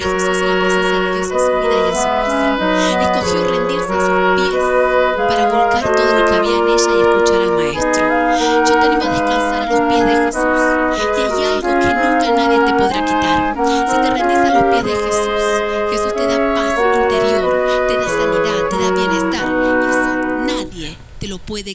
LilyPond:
<<
  \new Staff \with { instrumentName = "flute" } { \time 4/4 \tempo 4 = 93 cis''2 dis''4 e''4 | dis''4 cis''2 dis''4 | f''4 dis''4 d''2 | dis''8 f''8 fis''4 f''2 |
dis''2 f''4. fis''8 | gis''4 fis''4 f''4 dis''4~ | dis''4 e''4 fis''8 e''8 dis''4 | cis''2 b'2 | }
  \new Staff \with { instrumentName = "oboe" } { \time 4/4 ais'2 b'2~ | b'2 ais'4 b'4~ | b'8 ais'8 c''4 ais'2 | gis'4 ais'4 b'4 ais'8 gis'8 |
fis'4 b'8 ais'8 gis'4 ais'4 | c''4 ais'4 gis'8 ais'8 c''4~ | c''4 cis''2 b'4~ | b'4 ais'4 fis'2 | }
  \new Staff \with { instrumentName = "clarinet" } { \time 4/4 fis'2. b8 cis'8 | dis'8 b8 gis'4 fis'2 | gis'4 fis'8 f'2~ f'8 | dis'2. d'4 |
dis'4 gis'8 fis'8 f'8 dis'8 cis'4 | dis'4 cis'8 dis'8 f'8 g'8 gis'4~ | gis'2 fis'2 | gis'4 fis'8 e'8 dis'2 | }
  \new Staff \with { instrumentName = "bassoon" } { \time 4/4 fis2 b8 ais8 gis4 | fis4 f4 fis4 b4 | gis4 a4 ais2 | b4 ais4 gis4 ais4 |
b4 gis4 cis'8 c'8 ais4 | gis4 ais8 c'8 cis'4 gis4~ | gis4 cis'4 ais4 b4 | e4 fis4 b,2 | }
>>